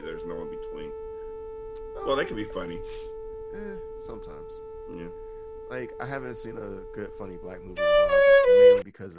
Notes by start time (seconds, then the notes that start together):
0.00 A4
7.76 D5
8.10 C#5
8.44 B4